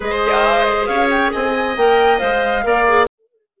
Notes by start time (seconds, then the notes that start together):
0.00 G#3 G#4 C5 D#5
0.86 C#4 C#5 F5
1.10 G5
1.32 C4 D#5 G#5
1.76 A#3 A#4 G5
2.18 G#3 C5 F5
2.63 A#3 A#4 D5
2.87 G#4